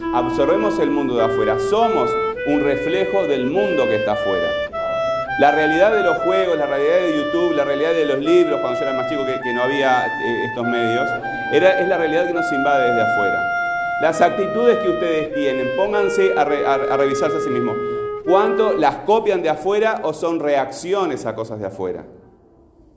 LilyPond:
\new Staff \with { instrumentName = "clarinet" } { \time 4/4 \tempo 4 = 102 e'2 g'4 a'4 | b'2 c''4 d''4 | e''4 g''4 f''8 e''8 d''4~ | d''2 e''2 |
a''2 f''4 g''4~ | g''4 f''2. | dis''2 c''4 ais'4 | gis'2. g'4 | }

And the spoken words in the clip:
Absorbemos el mundo de afuera. Somos un reflejo del mundo que está afuera. La realidad de los juegos, la realidad de YouTube, la realidad de los libros, cuando yo era más chico que, que no había eh, estos medios, era, es la realidad que nos invade desde afuera. Las actitudes que ustedes tienen, pónganse a, re- a- a revisarse a sí mismos. ¿Cuánto las copian de afuera o son reacciones a cosas de afuera?